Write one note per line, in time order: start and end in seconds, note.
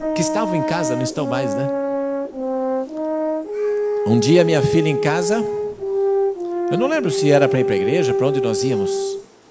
0.00 1.13 D#4
1.15 2.30 C#4
2.32 2.86 C4
2.86 3.44 D#4
3.45 5.75 G#4
5.77 6.35 G4
6.35 6.92 F4
6.94 9.25 G4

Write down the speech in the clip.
que estavam em casa, não estão mais, né? Um dia minha filha em casa, eu não lembro se era para ir para a igreja, para onde nós íamos.